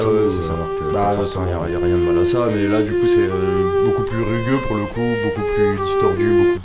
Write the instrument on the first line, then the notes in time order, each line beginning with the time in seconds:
viola
0.00 G4
1.66 F4
2.47 D#4
2.88 F4
3.29 G4
4.10 C5
4.95 A#4
5.35 G#4
5.77 G4
6.16 F4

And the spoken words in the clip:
tout, ouais, c'est ça. alors que Bah, forcément. n'y a, y a rien de mal à ça, mais là, du coup, c'est euh, beaucoup plus rugueux pour le coup, beaucoup plus distordu, beaucoup